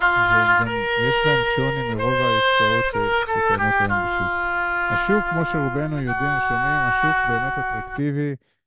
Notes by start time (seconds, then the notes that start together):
0.00 F4
0.65 A#4
1.98 C5
2.93 A#4
3.27 A4
3.58 G4
3.88 F4
6.06 F#4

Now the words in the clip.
והם גם, יש בהם שוני מרוב העסקאות ש, שקיימות היום בשוק. השוק, כמו שרובנו יודעים ושומעים, השוק באמת אטרקטיבי,